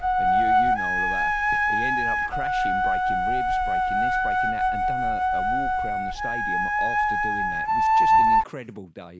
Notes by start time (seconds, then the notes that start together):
0.00 F#5
0.74 G#5
2.29 F#5
6.14 G#5
7.65 A5